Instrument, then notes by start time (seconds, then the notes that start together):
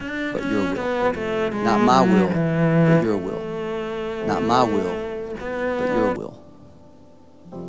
cello
0.00 D4
0.38 C#4
0.76 B3
1.14 A3
1.52 G#3
1.90 F#3
2.33 E3
3.04 A3
5.40 B3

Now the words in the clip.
but your will. Not my will, but your will. Not my will, but your will.